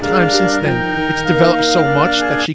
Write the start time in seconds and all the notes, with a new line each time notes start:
0.00 G#3 D4 A#4 F5
0.30 G3
0.62 F3 D#4 G5
0.92 D#3
1.24 A#3 F5
1.85 D4
2.19 G#4